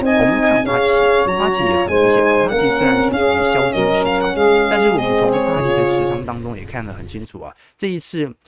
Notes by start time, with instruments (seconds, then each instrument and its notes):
0.00 tuba C4, horn D#4, saxophone D#5, violin G#5
0.63 tuba C#4, horn G#4, saxophone C#5, violin F5
1.25 tuba F#3, horn F#4, violin A#5
1.57 horn F4
1.87 tuba G#3, horn D#4, saxophone C5, violin G#5
2.48 tuba A#3, horn C#4, saxophone A#4, violin F#5
2.79 tuba C4
3.11 tuba C#4, saxophone G#4, violin F5
3.72 tuba F#3, saxophone A#4, violin D#5
4.05 violin F5
4.20 violin F#5
4.33 tuba G#3, saxophone G#4, violin F5
4.98 horn C4, violin D#5
5.32 violin C#5
5.56 tuba C#3, horn F4